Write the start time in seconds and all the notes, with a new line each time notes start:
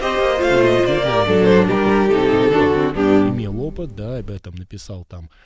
0.00 C4 G4 C5 D#5
0.18 A#3
0.37 A3 F4 F5
0.64 D#5
0.85 A#3 D5
1.03 G4 A#4
1.25 F#3 D4 A4
1.44 C5
1.67 G3 G4 A#4
2.08 C3 D#4 A4
2.51 D3 D4 F#4
2.73 C4
2.94 G2 B3 D4 G4